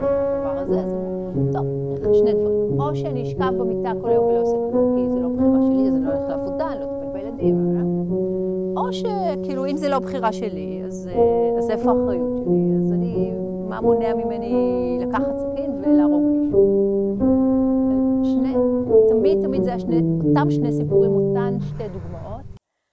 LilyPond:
\new Staff \with { instrumentName = "tuba" } { \time 4/4 \tempo 4 = 89 cis'4 fis4 cis4 gis4 | cis4 fis4 ais4 b4 | c'4 cis'2 f4 | fis1~ |
fis8 ais4 b4 f4 fis8~ | fis8 ais4 b4 cis'4 d'8~ | d'8 g4 c'2 b8 | a8 g8 fis8 e8 d4 g4 | }